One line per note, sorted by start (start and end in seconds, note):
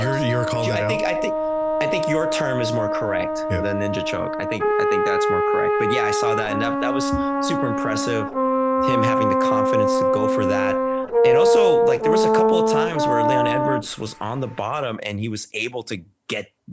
0.00 4.60 D#4
4.60 6.44 G#4
6.47 8.31 C#4
8.31 11.08 C4
11.09 11.98 A#3
11.98 12.91 A3
12.91 13.83 D4